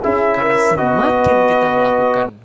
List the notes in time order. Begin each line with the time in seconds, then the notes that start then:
0.00 C#4 E4 G#4 E5
0.40 A#4
0.76 B3 F#4 B4 D#5